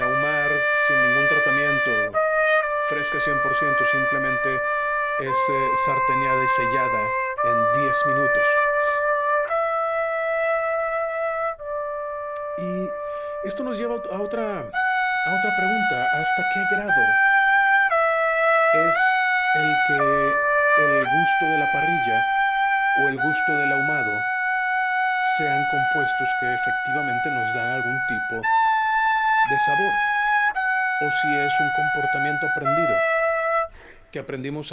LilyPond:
\new Staff \with { instrumentName = "trumpet" } { \time 4/4 \tempo 4 = 57 d''2 dis''8 d''4.~ | d''4 c''2 d''4~ | d''4 e''2 d''4~ | d''2 fis''2 |
g''4 e''4 fis''4 d''4 | g''2 fis''2~ | fis''2. a''4 | gis''4 fis''2 e''4 | }